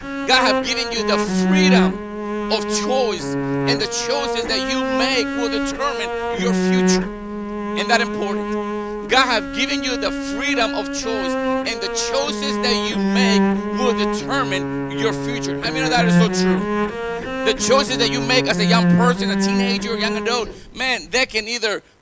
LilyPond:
\new Staff \with { instrumentName = "cello" } { \time 4/4 \tempo 4 = 94 cis'8 c'8 ais8 gis8 fis4 gis4~ | gis4 cis4 ais4 c'4 | cis'4 ais4 fis4 gis4~ | gis2~ gis16 cis'4.~ cis'16~ |
cis'4~ cis'16 c'4 ais4 gis8.~ | gis16 g4 gis4 cis4.~ cis16~ | cis8 dis8 f8 fis8 gis8 ais8 c'8 gis8 | cis4 f4 g4 gis4 | }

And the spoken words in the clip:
God have given you the freedom of choice and the choices that you make will determine your future. Isn't that important? God have given you the freedom of choice, and the choices that you make will determine your future. How many of that is so true? The choices that you make as a young person, a teenager, a young adult, man, they can either